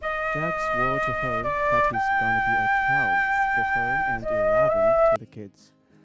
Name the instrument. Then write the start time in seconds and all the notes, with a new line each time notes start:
flute
0.01 D#5
1.43 D5
1.92 G5
4.22 D#5
4.69 E5